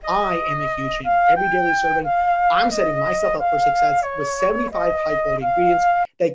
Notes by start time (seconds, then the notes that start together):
0.02 D#5
1.04 F5
1.35 G5
2.03 F5
2.70 D#5
3.38 F5
4.02 C#5
4.71 D#5
5.41 F5